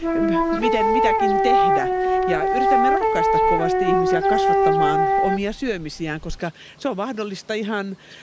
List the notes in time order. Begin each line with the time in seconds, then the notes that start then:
0.00 E4
0.61 A4
1.18 G4
1.78 F#4
2.38 G4
2.99 A4
3.58 F#4
4.20 G4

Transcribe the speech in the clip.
miten mitäkin tehdä. Ja yritämme rohkaista kovasti ihmisiä kasvattamaan omia syömisiään, koska se on mahdollista ihan